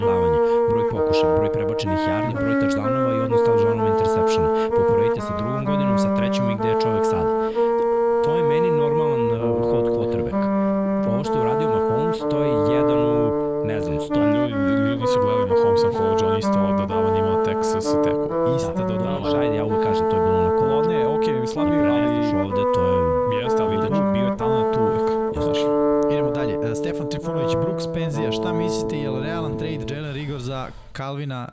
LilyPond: \new Staff \with { instrumentName = "bassoon" } { \time 4/4 \tempo 4 = 64 ais4 dis4 dis'8 cis'8 c'8 ais8 | a4 ais8 gis8 g4 a4 | ais2 ais,4 g4 | a4 d2 d'8 cis'8 |
b8 ais8 a8 g8 a4 d8 e8 | fis8 d8 a2 d'4 | b4 a8 g8 a4 d4~ | d4 e4 a,2 | }